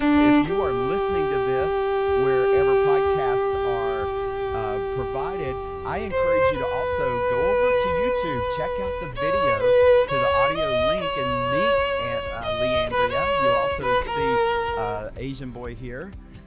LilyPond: \new Staff \with { instrumentName = "violin" } { \time 4/4 \tempo 4 = 128 d'4 g'2.~ | g'1~ | g'1~ | g'4 c''4 b'2~ |
b'2.~ b'8 cis''8~ | cis''8 b'4 cis''4 dis''4 cis''8~ | cis''2~ cis''8 dis''4 b'8 | cis''4. b'8 ais'2 | }